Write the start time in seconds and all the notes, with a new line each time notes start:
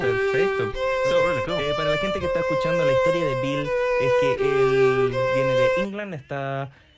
0.00 G4
0.74 C5
1.48 D5
2.20 C5
3.64 B4
4.37 G4
5.12 C5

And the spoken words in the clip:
Perfecto. So, really cool. eh, para la gente que está escuchando la historia de Bill, es que él viene de England, está